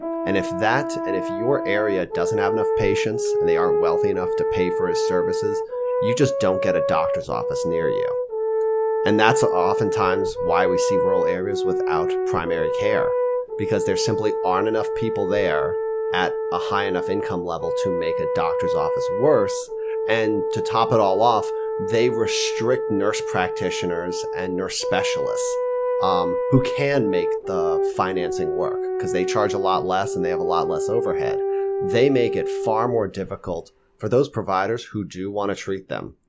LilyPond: \new Staff \with { instrumentName = "horn" } { \time 4/4 \tempo 4 = 58 e'2 a'4 gis'4 | a'4. b'8 cis''4 b'4 | a'2 b'4 fis'4 | b'4 a'2.~ |
a'4 b'2 a'4~ | a'1 | b'2 a'8 g'8 fis'4~ | fis'4 g'2. | }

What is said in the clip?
And if that, and if your area doesn't have enough patients and they aren't wealthy enough to pay for his services, you just don't get a doctor's office near you. And that's oftentimes why we see rural areas without primary care, because there simply aren't enough people there at a high enough income level to make a doctor's office worse. And to top it all off, they restrict nurse practitioners and nurse specialists um, who can make the financing work because they charge a lot less and they have a lot less overhead. They make it far more difficult for those providers who do want to treat them